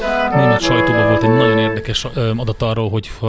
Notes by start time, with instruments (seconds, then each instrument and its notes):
0.00 bassoon G#3, clarinet B3, oboe B4, flute E5
0.30 bassoon F#3, oboe A4, flute D5
0.59 bassoon E3, clarinet E4, oboe G#4, flute C#5
0.91 flute D5
1.20 bassoon A3, oboe A4, flute C#5